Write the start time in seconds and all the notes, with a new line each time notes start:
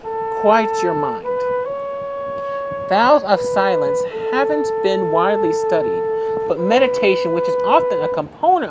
0.03 A4
1.23 B4
1.64 C#5
3.32 B4
4.11 A4
6.56 B4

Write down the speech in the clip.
quiets your mind. Vows of silence haven't been widely studied, but meditation, which is often a component